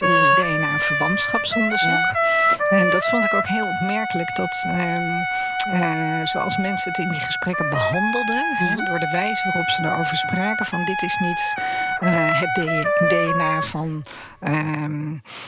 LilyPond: \new Staff \with { instrumentName = "trumpet" } { \time 4/4 \tempo 4 = 140 cis''4 d''2~ d''8 e''8 | fis''4 e''4 d''4 e''4 | fis''1~ | fis''1~ |
fis''4. d''8 dis''8 gis''4.~ | gis''8 fis''2.~ fis''8~ | fis''4 gis''2 fis''4 | e''4 fis''8 e''8 d''4 cis''4 | }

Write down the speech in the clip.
Het is mm. DNA-verwantschapsonderzoek. En dat vond ik ook heel opmerkelijk dat, um, uh, zoals mensen het in die gesprekken behandelden, hè, mm-hmm. door de wijze waarop ze erover spraken, van dit is niet uh, het DNA van um,